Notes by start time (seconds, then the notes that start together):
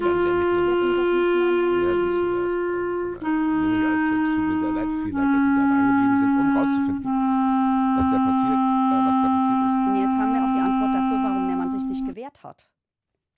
0.00 F4
3.21 D#4
5.09 C#4
7.00 C4